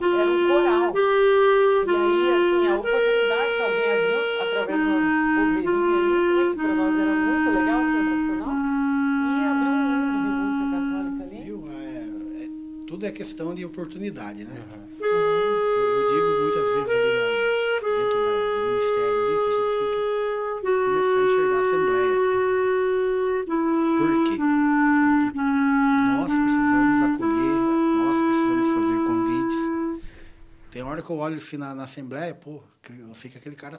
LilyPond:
\new Staff \with { instrumentName = "clarinet" } { \time 4/4 \tempo 4 = 64 f'4 g'4 f'4 ais'4~ | ais'4 dis'4 f'4 dis'4~ | dis'4 cis'2. | dis'1 |
gis'2 ais'4 gis'4~ | gis'2 fis'2~ | fis'4 e'4 d'4 cis'4 | d'4 e'2. | }